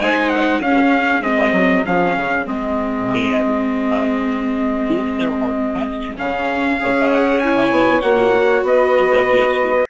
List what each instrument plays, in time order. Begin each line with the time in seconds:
0.00 bassoon G#3, viola D#4, saxophone C5, trumpet G#5
0.29 trumpet F#5
0.59 bassoon C#4, viola C#4, saxophone G#4, trumpet F5
1.22 bassoon G#3, viola C4, trumpet D#5
1.52 bassoon F#3
1.84 bassoon F3, viola C#4, trumpet F5
2.16 bassoon C#3
2.45 bassoon G#3, viola C4, trumpet D#5
6.16 bassoon C#3, viola C#4, trumpet F5
6.79 bassoon C#4, viola G#4, saxophone C#5
7.13 trumpet F#5
7.39 viola E4, trumpet G#5
7.71 bassoon B3
8.01 bassoon A#3, viola F#4, trumpet F#5
8.62 bassoon B3, saxophone B4, trumpet D#5